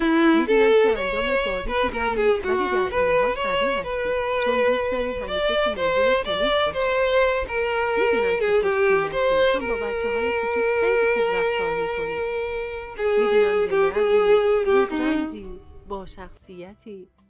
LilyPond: \new Staff \with { instrumentName = "violin" } { \time 4/4 \tempo 4 = 125 e'4 a'4 cis''4. b'8 | ais'8 gis'8 fis'4 b'4 cis''4 | b'2. d''4 | c''4 d''4 c''4. ais'8~ |
ais'4. gis'8 g'4 c''4 | ais'1~ | ais'2. gis'4~ | gis'8 g'8 gis'4. g'8 dis'4 | }